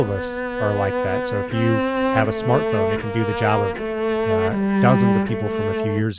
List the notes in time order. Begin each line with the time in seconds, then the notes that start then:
0.00 B3
1.52 C4
2.25 A3
3.00 A#3
3.78 A3
4.51 G3
5.27 A3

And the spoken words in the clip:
of us are like that. So if you have a smartphone, it can do the job of uh, dozens of people from a few years